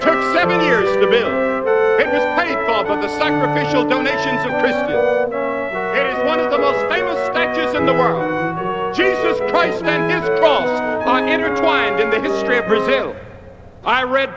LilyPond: <<
  \new Staff \with { instrumentName = "trumpet" } { \time 4/4 \tempo 4 = 147 e''4 d''2 e''4 | fis''4 g''4 e''4 fis''4~ | fis''4. g''8 a''4 g''4 | fis''4 e''2 dis''4 |
e''4 fis''8 e''8 dis''4 e''4 | fis''4 cis''4 dis''4 e''8 dis''8 | gis''4 fis''2 gis''4 | f''2 dis''2 | }
  \new Staff \with { instrumentName = "horn" } { \time 4/4 c''2 b'4 c''4~ | c''4 b'4 a'2~ | a'2. d''4~ | d''4 cis''4 ais'4 b'4~ |
b'4 cis''4 b'2~ | b'4 ais'4 b'4. a'8 | gis'4 cis''4 b'8 a'8 gis'4~ | gis'2 ais'4 gis'4 | }
  \new Staff \with { instrumentName = "trombone" } { \time 4/4 g'4 a'4 g'2 | a'4 d'4 e'4 d'4~ | d'2 e'4 d'8 cis'8 | b4 cis'4 fis'2 |
gis'4 fis'2 gis'4 | fis'2. b4 | e'2 dis'2 | cis'2. c'4 | }
  \new Staff \with { instrumentName = "tuba" } { \time 4/4 c'4 f4 g4 c'4 | a4 b4 cis'4 d'4 | d4 d'4 cis'4 b4 | ais2 fis4 b4 |
ais8 gis8 ais4 b4 e4 | dis8 e8 fis4 b8 a8 gis8 fis8 | e4 a4 b4 c'4 | cis'2 g4 gis4 | }
>>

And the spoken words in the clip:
took seven years to build. It was paid for by the sacrificial donations of Christians. It is one of the most famous statues in the world. Jesus Christ and his cross are intertwined in the history of Brazil. I read